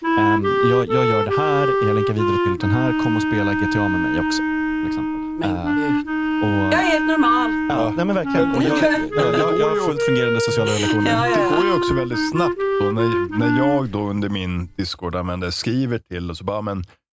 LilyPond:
\new Staff \with { instrumentName = "clarinet" } { \time 4/4 \tempo 4 = 139 e'4 g'4 a'4 g'4~ | g'4 f'4 dis'2~ | dis'1~ | dis'4 d'4 dis'2~ |
dis'2. cis'4 | dis'4 gis'2 ais'4~ | ais'4 dis'4 f'2 | dis'8 f'8 g'4 f'8. dis'16 d'4 | }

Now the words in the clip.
ehm, jag, jag gör det här, jag länkar vidare till den här, kom och spela GTA med mig också. Till exempel. Men Eh, gud. Och, Jag är helt normal. Ja, nej men verkligen. Och jag, jag, det jag, går jag har ju- fullt fungerande sociala relationer. Ja, ja, Det går ju också väldigt snabbt då när, när jag då under min Discord-användare skriver till och så bara, men